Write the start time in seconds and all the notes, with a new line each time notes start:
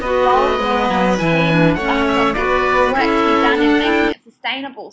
0.00 B3 F#4 B4 D#5
0.30 A3
0.59 G#3 B3
0.89 F#3
1.17 E3 E4 G#5
1.49 D4
1.74 A3 C#5 F#5
1.80 C#4
2.07 E5
2.33 B3 F#4 B4 D5
2.94 C#4 E4 A4 E5
3.52 D4 F#5
3.82 E4 G5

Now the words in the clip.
goals that we want to achieve, and with Bus Stop, there's work to be done in making it sustainable.